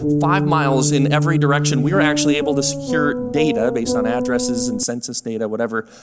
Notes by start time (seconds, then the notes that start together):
0.00 D3
1.91 D4
2.39 C#4
2.87 B3
3.34 A#3
3.86 B3